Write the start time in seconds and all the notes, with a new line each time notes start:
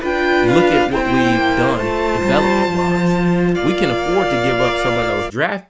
0.00 D4 F4 B4 G5
0.47 F5
0.91 C4 E4 C5 G5
1.35 A#3
1.77 A3 F4 A5
2.23 G3
2.67 F3
3.54 A#3 D5 F5